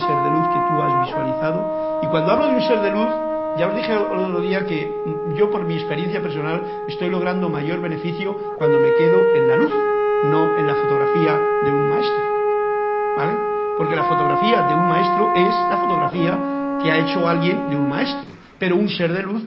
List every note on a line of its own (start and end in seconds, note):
0.00 1.07 F4
1.11 4.30 D#4
4.30 8.58 G#4
8.59 9.66 A#4
9.69 13.97 G#4
13.97 16.12 F4
16.12 18.26 C#4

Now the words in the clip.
ser de luz que tú has visualizado. Y cuando hablo de un ser de luz, ya os dije el otro día que yo por mi experiencia personal estoy logrando mayor beneficio cuando me quedo en la luz, no en la fotografía de un maestro. ¿Vale? Porque la fotografía de un maestro es la fotografía que ha hecho alguien de un maestro. Pero un ser de luz